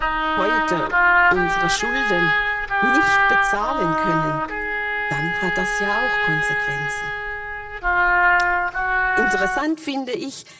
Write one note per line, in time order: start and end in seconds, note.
0.00 0.90 D#4
0.90 1.34 F4
1.34 1.78 G4
1.78 2.67 G#4
2.69 3.58 G4
3.58 4.48 D#4
4.48 7.81 G#4
7.81 8.71 F4
8.73 9.61 F#4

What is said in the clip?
heute unsere Schulden nicht bezahlen können, dann hat das ja auch Konsequenzen. Interessant finde ich,